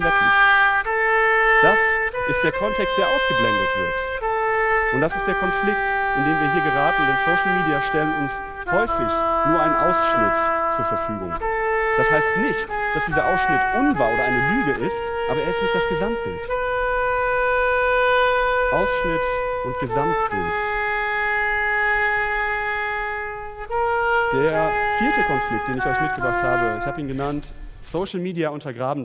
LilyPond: \new Staff \with { instrumentName = "oboe" } { \time 4/4 \tempo 4 = 71 g'4 a'4. b'8 c''4~ | c''4 a'4 g'2~ | g'2~ g'16 f'16 e'4.~ | e'4. a'4. gis'8 fis'8~ |
fis'8 gis'4 ais'2 b'8~ | b'2.~ b'8 a'8 | gis'1 | ais'4 gis'4. fis'8 f'4 | }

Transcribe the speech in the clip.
Bett liegt. Das ist der Kontext, der ausgeblendet wird. Und das ist der Konflikt, in dem wir hier geraten, denn Social Media stellen uns häufig nur einen Ausschnitt zur Verfügung. Das heißt nicht, dass dieser Ausschnitt unwahr oder eine Lüge ist, aber er ist nicht das Gesamtbild. Ausschnitt und Gesamtbild. Der vierte Konflikt, den ich euch mitgebracht habe, ich habe ihn genannt, Social Media untergraben